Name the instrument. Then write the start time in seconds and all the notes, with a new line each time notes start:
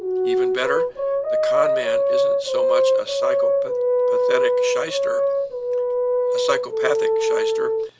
horn
0.00 F#4
0.61 B4
0.95 C#5
1.23 D#5
1.82 C#5
2.44 C5
3.05 C#5
3.66 B4
4.87 C#5
5.50 B4
6.69 A4